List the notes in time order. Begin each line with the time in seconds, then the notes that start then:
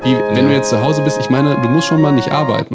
0.00 G#3 D#4 C5 G#5
1.31 C#4 F4 C#5
1.97 F#3 F#4 A#5
2.30 F4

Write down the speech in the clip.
Wie, wenn du jetzt zu Hause bist, ich meine, du musst schon mal nicht arbeiten